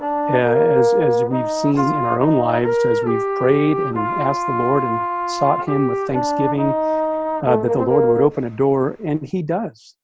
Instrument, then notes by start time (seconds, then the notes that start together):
trombone
0.00 D4
0.43 A#3
1.30 D#4
1.76 F4
2.19 D#4
2.63 A#4
3.06 G4
3.95 F4
5.67 G4
6.13 D4
6.56 D#4
7.44 A3
7.65 A#3
7.78 C4
7.87 A#3